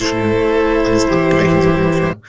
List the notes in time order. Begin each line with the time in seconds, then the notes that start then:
0.00 A3 E4 A4 C5
1.08 E3 G4